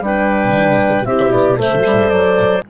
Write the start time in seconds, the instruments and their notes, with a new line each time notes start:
0.00 bassoon G3, horn D4, clarinet B4, flute G5
1.04 bassoon C4, horn E4, clarinet G4, flute E5
1.31 bassoon B3, flute D5
1.56 bassoon A3, horn A4, clarinet C5, flute E5
1.85 bassoon G3
2.09 bassoon F#3, flute D5